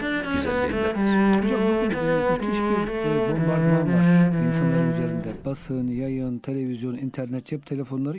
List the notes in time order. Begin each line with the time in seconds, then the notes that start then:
0.00 D4
0.24 C#4
0.45 B3
0.71 A3
0.94 G3
1.42 A3
1.93 B3
2.39 G#3
2.87 A3
3.38 E3
3.86 F3
4.32 E3